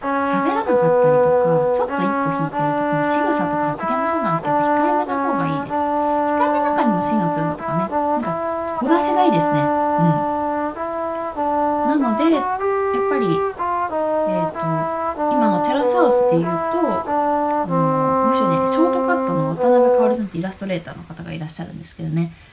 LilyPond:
\new Staff \with { instrumentName = "trombone" } { \time 4/4 \tempo 4 = 95 cis'4 b2 cis'4 | d'2 e'4 d'4 | cis'4 d'2. | e'8 d'8 e'4 d'2~ |
d'4 e'4 d'4 e'8 fis'8 | g'4. f'8 dis'4 e'4 | d'4 b4 e'4 d'4 | c'2. b4 | }